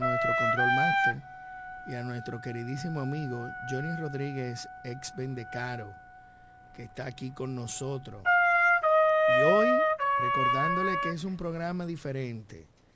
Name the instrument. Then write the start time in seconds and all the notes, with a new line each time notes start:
trumpet
0.00 E5
0.56 G5
1.14 F#5
8.24 F5
8.82 D#5
9.99 C#5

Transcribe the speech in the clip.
nuestro control master, y a nuestro queridísimo amigo Johnny Rodríguez, ex Bendecaro, que está aquí con nosotros. Y hoy, recordándole que es un programa diferente,